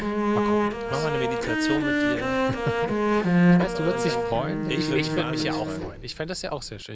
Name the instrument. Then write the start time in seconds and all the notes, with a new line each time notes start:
cello
0.00 G#3
0.71 A#3
1.46 D#4
1.81 D4
2.20 C4
2.53 A#3
2.88 G#3
3.24 F3
3.62 A#3
4.36 D#3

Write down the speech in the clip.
mal gucken. Mach mal eine Meditation mit dir. Ich weiß, du würdest dich freuen. Ich, ich, ich würde mich ja auch freuen. freuen. Ich fände das ja auch sehr schön.